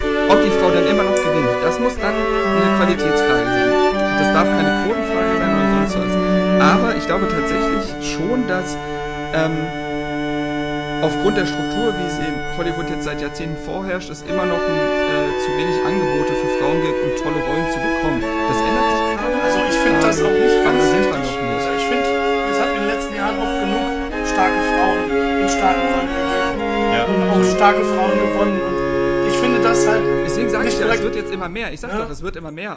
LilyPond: <<
  \new Staff \with { instrumentName = "violin" } { \time 4/4 \tempo 4 = 61 d''2 e''4 fis''8 g''16 a''16 | g''8 fis''8 e''4 d''4 e''4 | fis''1~ | fis''2~ fis''8 a''4.~ |
a''4. gis''4 a''4 gis''8~ | gis''8 fis''4 f''2 fis''8~ | fis''8 gis''4 f''4 fis''8 f''8 dis''8~ | dis''8 cis''2.~ cis''8 | }
  \new Staff \with { instrumentName = "violin" } { \time 4/4 a'4 b'4 cis''4 d''4~ | d''4 a'2.~ | a'1~ | a'2~ a'8 d''4 b'8~ |
b'2~ b'8 cis''4 b'8~ | b'8 a'8 b'8 cis''2~ cis''8~ | cis''8 gis'2 cis''8 ais'4 | c''4 gis'2. | }
  \new Staff \with { instrumentName = "viola" } { \time 4/4 fis'2 g'4 a'8 fis'8 | d'4 cis'4 d'4. cis'8 | d'1~ | d'2~ d'8 fis'4.~ |
fis'4. e'2 d'8 | e'8 fis'4 gis'2 cis'8~ | cis'8 dis'4 cis'2 fis'8~ | fis'8 dis'8 f'2. | }
  \new Staff \with { instrumentName = "cello" } { \time 4/4 d'8 cis'8 b4 a8 g8 d'4 | g4 a8 g8 fis4 a4 | d1~ | d2~ d8 d'4 dis'8~ |
dis'4. e'4 a4 b8 | cis'8 d'4 cis'2 ais8~ | ais8 c'4 cis'8 c'8 ais8 gis8 fis8 | gis4 cis2. | }
>>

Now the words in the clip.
Ob die Frau dann immer noch gewinnt, das muss dann eine Qualitätsfrage sein. Das darf keine Quotenfrage sein oder sonst was. Aber ich glaube tatsächlich schon, dass ähm, aufgrund der Struktur, wie sie in Hollywood jetzt seit Jahrzehnten vorherrscht, es immer noch ein, äh, zu wenig Angebote für Frauen gibt, um tolle Rollen zu bekommen. Das ändert sich gerade. Also ich finde ähm, das auch nicht ganz Aber da sind richtig. wir noch nicht. Also ich finde, es hat in den letzten Jahren oft genug starke Frauen in starken Rollen gegeben. Ja, und absolut. auch starke Frauen gewonnen und ich finde das halt. Deswegen sage ich ja, es wird jetzt immer mehr. Ich sage ja. doch, es wird immer mehr.